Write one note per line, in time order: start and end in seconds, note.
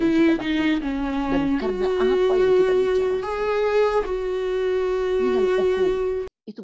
0.00 0.39 E4
0.40 0.80 D#4
0.81 1.60 C#4
1.60 3.22 F#4
3.22 4.04 G#4
4.04 6.27 F#4